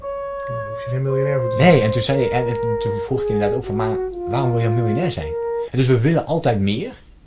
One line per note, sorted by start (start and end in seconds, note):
0.00 1.03 C#5
1.06 2.08 C5
2.08 3.08 A#4
3.08 3.60 G#4
3.62 4.11 F#4
4.11 5.14 F4
5.19 5.68 A#4